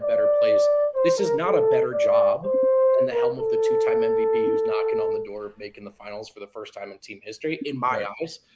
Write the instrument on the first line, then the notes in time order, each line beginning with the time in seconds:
horn
0.00 D5
0.94 C5
1.17 A#4
1.42 A4
1.91 D5
2.43 C5
3.10 A#4
3.38 A4